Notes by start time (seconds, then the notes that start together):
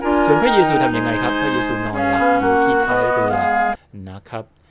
0.00 D4 F4 A#4 G#5
0.43 D#4 G5
0.91 G#3 C5 G#5
1.91 C#4 G#4 F5
2.18 B3
2.39 A#3 F#4 F#5
2.83 B3 D#5
3.29 G#3 G#4 F5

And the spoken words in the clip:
ส่วนพระเยซูทำยังไงครับ พระเยซูนอนหลับอยู่ที่ท้ายเรือนะครับ